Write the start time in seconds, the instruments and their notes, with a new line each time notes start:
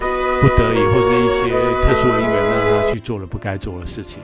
0.00 bassoon B3, viola F#4 B4, flute D#5
0.73 bassoon A#3, flute C#5, viola C#5
1.47 bassoon B3, viola B4, flute D#5
1.85 bassoon A3
2.20 bassoon G#3, viola G#4, flute E5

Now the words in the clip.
不得已，或是一些特殊的因缘让他去做了不该做的事情。